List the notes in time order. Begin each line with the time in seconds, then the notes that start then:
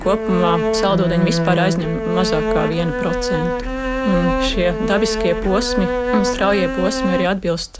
0.03 A3
0.88 E3
1.81 A3
2.73 B3
3.64 C4
4.52 A3
5.46 B3
6.36 C4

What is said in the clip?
kopumā saldūdeņi vispār aizņem mazāk kā 1%. Un šie dabiskie posmi Un straujie posmi arī atbilst